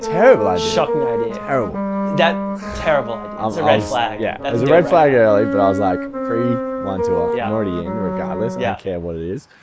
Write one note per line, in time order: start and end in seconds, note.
0.00 0.85 A3
0.85 1.28 A#3
1.28 1.71 G#3
1.72 2.59 G3
2.60 3.47 G#3
3.49 4.36 G#2
4.38 5.22 C#3
5.22 6.09 C#4
6.12 6.96 C4
6.96 7.39 A#3
7.40 7.83 G#3
7.83 8.70 F#3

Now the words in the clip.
Terrible idea. Shocking idea. Terrible. That terrible idea. It's Um, a red was- flag. Yeah, That's it was a a red flag breaker. early, but I was like, free one tour. Yeah. I'm already in, regardless. I don't care what it is.